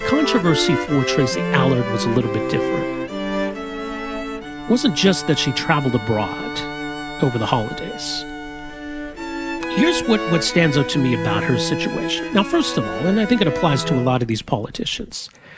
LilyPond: <<
  \new Staff \with { instrumentName = "violin" } { \time 4/4 \tempo 4 = 136 e''4 f''4 e''4 d''4~ | d''4 c''2 d''4 | e''2 fis''2~ | fis''1~ |
fis''1~ | fis''8. a''4 gis''4 fis''4~ fis''16~ | fis''8. gis''2.~ gis''16~ | gis''4 fis''4. e''4. | }
  \new Staff \with { instrumentName = "violin" } { \time 4/4 c''8 b'8 a'8 b'8 c''2 | b'4 g'2 a'4~ | a'1~ | a'1~ |
a'1~ | a'4.~ a'16 b'4 cis''4 b'16~ | b'1 | cis''2 b'2 | }
  \new Staff \with { instrumentName = "viola" } { \time 4/4 a'8 g'8 f'4 g'4 a'4 | g'8 f'8 e'2 d'4 | cis'2 d'2~ | d'1~ |
d'1~ | d'8. e'2. dis'16~ | dis'8. e'2.~ e'16~ | e'2 dis'4 gis'4 | }
  \new Staff \with { instrumentName = "cello" } { \time 4/4 a4 d'4 c'4 f4 | g4 c2 g4 | a2 d2~ | d1~ |
d2.~ d8. d'16~ | d'8. cis'4 b4 a4 b16~ | b8. e2~ e16 e'8 dis'8 | cis'8 b8 a4 b4 e4 | }
>>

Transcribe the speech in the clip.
controversy for Tracy Allard was a little bit different. It wasn't just that she traveled abroad over the holidays. Here's what, what stands out to me about her situation. Now, first of all, and I think it applies to a lot of these politicians,